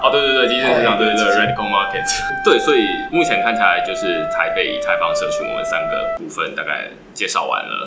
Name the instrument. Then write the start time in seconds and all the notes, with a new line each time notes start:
flute
0.00 E5
0.79 F5
1.56 G5
3.11 F5
3.86 E5
4.64 D5
5.41 E5